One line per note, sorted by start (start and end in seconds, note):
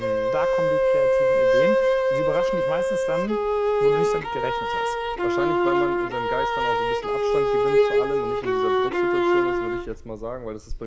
0.00 3.27 C5
3.27 4.21 G#4
4.23 5.17 A#4
5.17 6.11 F4
6.11 7.01 A#4
7.01 8.42 G#4
8.44 8.91 F#4
8.91 9.85 F4